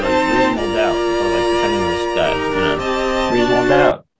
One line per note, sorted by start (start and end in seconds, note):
0.00 0.56 C4
0.00 0.56 D#4
0.00 0.56 C5
0.00 0.57 A5
0.56 2.22 A#3
0.56 2.23 F4
0.56 2.23 D5
0.56 2.78 A#5
2.23 2.52 D#4
2.23 3.34 G4
2.23 2.78 A#4
2.52 2.77 D4
2.77 3.33 C4
2.77 3.35 D#5
2.77 3.89 A5
3.36 3.91 D4
3.36 3.91 F#4
3.36 3.64 D5
3.67 3.91 C5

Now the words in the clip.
like reasonable doubt. If I was like defending this guy, you know, reasonable doubt.